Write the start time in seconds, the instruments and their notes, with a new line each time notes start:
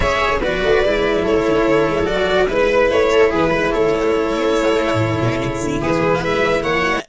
0.00 tuba C#4, cello G#4, viola C#5, violin E5
0.39 tuba B3, cello F#4, viola B4, violin D5
0.63 tuba A3
0.84 tuba G#3, cello E4
1.22 tuba A3, viola A4, violin C#5
1.87 tuba G#3
2.05 tuba F#3, cello F#4, violin D5
2.48 tuba G#3, cello E4, viola B4, violin B4
2.90 tuba A3, violin C#5
3.11 viola A4
3.30 tuba E3, viola G#4, violin B4
3.50 tuba G#3, viola B4
3.71 tuba A3, viola A4, violin C#5
4.93 tuba A2
5.20 tuba B2
5.39 tuba C#3
5.60 tuba D3
5.81 tuba E3, viola G#4, violin B4
6.20 tuba G#3, viola B4, violin E5
6.62 tuba A#3, viola C#5, violin F#5